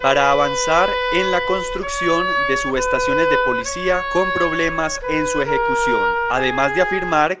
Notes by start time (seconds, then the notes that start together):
0.00 B4
1.81 C#5
2.75 B4
3.64 C#5
5.02 B4
5.45 A#4
6.34 G#4